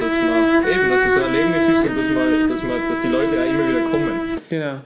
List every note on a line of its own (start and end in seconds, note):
0.00 0.63 E4
0.63 1.21 F#4
1.21 1.84 E4
1.87 2.49 D#4
2.49 4.38 E4